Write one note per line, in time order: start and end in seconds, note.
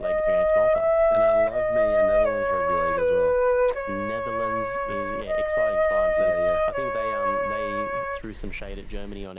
0.00 0.74 D#5
0.74 1.49 E5
1.50 2.25 D#5
2.25 2.97 C#5
2.97 3.72 B4
3.74 5.24 C#5
5.26 6.72 D#5
6.72 8.22 C#5